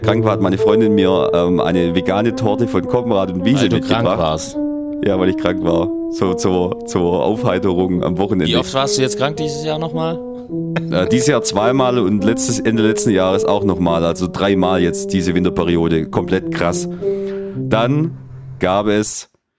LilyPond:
\new Staff \with { instrumentName = "tuba" } { \time 4/4 \tempo 4 = 106 a,4 a2 b4 | c'4 b4 c'4 cis'4 | d'4 dis'4 e'4 ais4~ | ais4 b4 fis4. gis8~ |
gis8 ais4 b4 e4 a8~ | a8 g4 c'4 gis4 a8 | g8 fis4 g2~ g8~ | g8 f8 e8 f8 g4 c4 | }